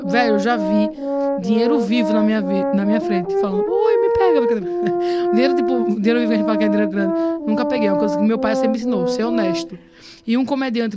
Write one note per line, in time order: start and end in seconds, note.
0.00 0.46 C#4
0.48 0.94 D#4
0.95 1.41 C#4
1.41 1.87 A#3
1.87 2.33 D#4
2.36 2.79 C#4
2.79 3.00 D#4
3.00 3.23 F4
3.24 3.47 G4
3.50 3.67 G#4
3.67 4.59 A#4
4.60 5.98 F4
6.03 6.93 D#4
6.93 7.39 E4
7.39 8.31 D4
8.32 8.78 C4
8.79 9.22 B3
9.22 9.69 E4